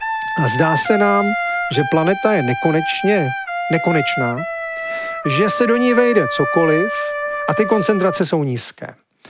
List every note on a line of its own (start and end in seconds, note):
0.00 0.84 A5
0.84 1.71 F5
1.73 3.47 G5
3.47 4.34 F5
4.36 5.23 E5
5.23 8.23 D5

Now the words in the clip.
a zdá se nám, že planeta je nekonečně nekonečná, že se do ní vejde cokoliv a ty koncentrace jsou nízké.